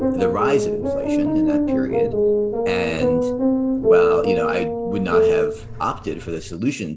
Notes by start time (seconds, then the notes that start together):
0.00 C4
0.18 A#3
0.37 G#3
0.83 C#4
1.04 D4
1.25 D#4
1.46 D4
1.67 C4
1.91 A#3
2.11 G#3
2.52 A#3
3.00 B3
3.39 C4
3.83 A3
4.23 A#3
5.10 A3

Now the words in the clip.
the rise of inflation in that period. And well, you know, I would not have opted for the solution